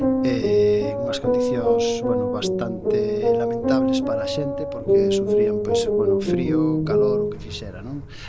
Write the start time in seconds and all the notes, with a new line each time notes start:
0.00 C4
0.42 G#3
0.81 C#4
1.24 B3
1.63 A#3
2.02 B3
2.41 F#3
2.84 G#3
3.22 A#3
3.63 C4
4.02 C#4
4.86 G3
5.25 G#3
5.69 A#3
5.85 G#3
6.03 G3
6.26 F3
6.44 D#3
6.88 G#3